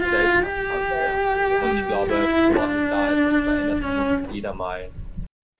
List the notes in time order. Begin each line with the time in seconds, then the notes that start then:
0.00 F4
0.42 G4
2.09 E4
2.57 D4
3.82 C#4